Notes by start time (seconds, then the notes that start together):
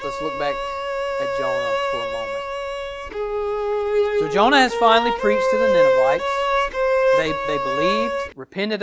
0.00 C#5
3.12 G#4
4.68 A#4
5.19 C5
6.18 C#5
6.72 C5
7.26 C#5